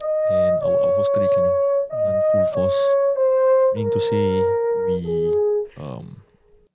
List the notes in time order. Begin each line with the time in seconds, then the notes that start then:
0.00 D#5
0.61 C#5
1.89 D#5
2.52 C#5
3.15 C5
3.76 A#4
5.04 G#4